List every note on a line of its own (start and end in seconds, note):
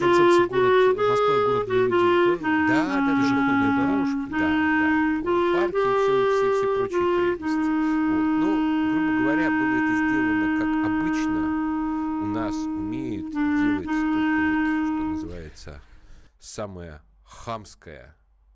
0.00 0.48 F4
0.49 0.94 F#4
0.94 1.66 G#4
1.66 1.89 F#4
1.89 2.36 F4
2.40 2.85 D#4
2.85 4.28 C#4
4.29 5.22 D#4
5.22 5.70 F4
5.71 6.89 G4
6.89 7.37 F4
7.37 13.32 D#4
13.32 13.80 D4
13.84 15.27 D#4